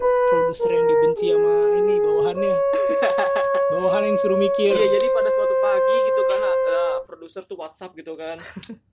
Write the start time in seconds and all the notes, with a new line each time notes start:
0.00 B4
0.59 A#4
1.16 G#4
2.34 C#5
4.69 C5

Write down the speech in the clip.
produser yang dibenci sama ini bawahannya. Bawahan yang suruh mikir. Iya, jadi pada suatu pagi gitu kan eh, produser tuh WhatsApp gitu kan.